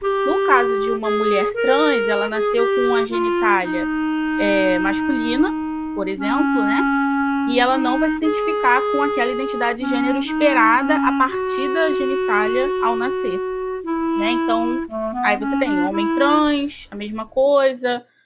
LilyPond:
\new Staff \with { instrumentName = "clarinet" } { \time 4/4 \tempo 4 = 117 g'2 gis'4 ais'4~ | ais'8 gis'8 g'4 f'4 dis'4~ | dis'1 | cis'2. dis'4 |
gis'2. cis'4 | dis'4 cis'4 fis'2~ | fis'2. e'4~ | e'4 a8 b8 cis'8 d'8 e'4 | }